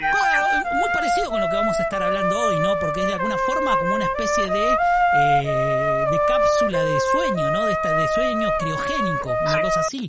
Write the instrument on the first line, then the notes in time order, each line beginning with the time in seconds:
flute
0.01 G5
0.64 F5
1.28 E5
1.91 D5
3.18 C5
4.14 D5
4.47 D#5
4.78 F5
5.43 D#5
6.06 D5
6.71 C5
7.35 D#5
8.59 C#5
9.26 D#5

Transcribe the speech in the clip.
muy parecido con lo que vamos a estar hablando hoy, ¿no? Porque es de alguna forma como una especie de, eh, de cápsula de sueño, ¿no? De, esta, de sueño criogénico, una cosa así.